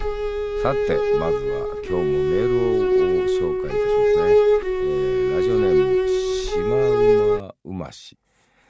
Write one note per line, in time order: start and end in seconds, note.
0.00 1.83 G#4
1.85 3.69 F#4
3.69 4.61 G#4
4.62 6.46 F#4
6.47 7.39 G#4